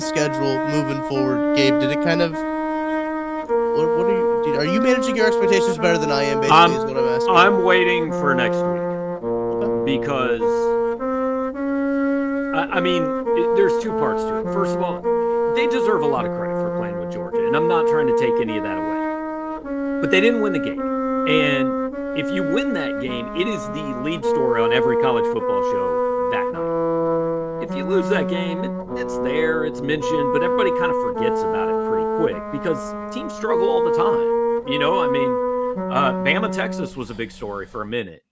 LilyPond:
\new Staff \with { instrumentName = "bassoon" } { \time 4/4 \tempo 4 = 52 dis'4 d'4 dis'4 ais4 | c'8 ais8 a4 ais4 f4 | ais,4 ais8 c'8 cis'4 c'8 ais8 | a8 f8 ais4 f4 ais4 |
dis'4 cis'4 c'4 cis'4 | gis4 ais4 b4 e4 | fis4 b,4 b4 a4 | gis4 ais4 b4 fis4 | }